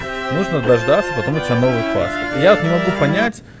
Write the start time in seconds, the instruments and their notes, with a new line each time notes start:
0.00 cello C4 G4, clarinet C5, violin E5
0.68 cello F4, violin A5
1.32 cello B3, clarinet D5, violin G5
1.60 cello C#4 E4, clarinet E5
1.96 cello D4 F4, violin F5
2.30 cello A4, clarinet D5
2.62 cello G3 A#4, violin E5
2.94 cello E4, violin F5
3.15 violin G5